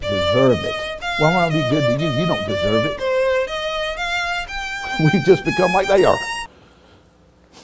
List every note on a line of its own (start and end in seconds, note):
0.02 0.49 D5
0.49 0.98 D#5
1.01 1.50 F5
1.50 1.72 D#5
1.72 1.96 D5
1.99 2.47 D#5
2.47 2.97 D5
2.98 3.47 C5
3.47 3.96 D#5
3.96 4.46 F5
4.48 5.44 G5
5.44 5.82 G#5
5.83 5.95 G5
5.97 6.46 A#5